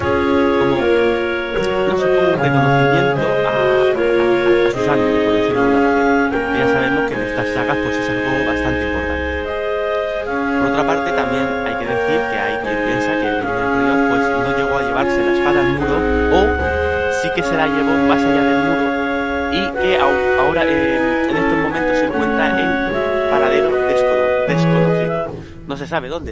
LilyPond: <<
  \new Staff \with { instrumentName = "clarinet" } { \time 4/4 \tempo 4 = 76 cis''2~ cis''8 dis''8 f''4 | dis''4 cis''4 dis''4 f''4 | g''4 gis''2. | dis''4 f''2 g''4 |
gis''8. fis''16 f''2 gis''4 | fis''2 f''2~ | f''4 fis''4 gis''4 a''8 gis''8 | fis''4 e''4 dis''4 cis''8 dis''16 e''16 | }
  \new Staff \with { instrumentName = "clarinet" } { \time 4/4 gis'4 ais'4. c''8 cis''4 | c''4 ais'4 gis'2 | ais'4 c''2.~ | c''4 cis''2. |
c''4 gis'2 cis''4 | gis'4 c''4 cis''2~ | cis''4 b'2 a'8 b'8 | cis''2 b'2 | }
  \new Staff \with { instrumentName = "viola" } { \time 4/4 f'2 fis'4 gis'4~ | gis'8 fis'8 f'4 dis'4 cis'4~ | cis'4 dis'2. | gis'2. ais'4 |
dis'4 cis'2 f'4 | dis'4 gis'2.~ | gis'4 fis'4 e'4. dis'8 | cis'4 fis'2 gis'4 | }
  \new Staff \with { instrumentName = "double bass" } { \time 4/4 cis'4 ais4 fis4 cis4 | gis4 ais4 c'4 cis'4 | ais4 gis2.~ | gis4 cis'4 c'4 ais4 |
gis4 cis'2. | c'4 gis4 cis'2~ | cis'4 dis'4 e'8 dis'8 cis'8 b8 | a8 fis8 gis8 ais8 b4 e4 | }
>>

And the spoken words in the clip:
Como, no sé, como un reconocimiento a, a su sangre, por decirlo de una manera que ya sabemos que en estas sagas pues es algo bastante importante. Por otra parte, también hay que decir que hay quien piensa que Brinden Ríos pues no llegó a llevarse la espada al muro o sí que se la llevó más allá del muro y que ahora em, en estos momentos se encuentra en paradero desconocido. No se sabe dónde